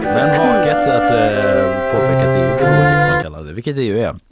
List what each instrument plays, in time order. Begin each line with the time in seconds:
0.00 double bass B3, cello D4, horn D5, flute G5
0.65 flute F5
1.29 double bass C4, cello G4, horn C5, flute E5
1.97 double bass C3
2.58 double bass D3, cello F4, flute F5
2.92 horn B4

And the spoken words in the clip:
Men Cool. vaket att eh, påpeka att det är ju beroendeframkallande, vilket det ju är.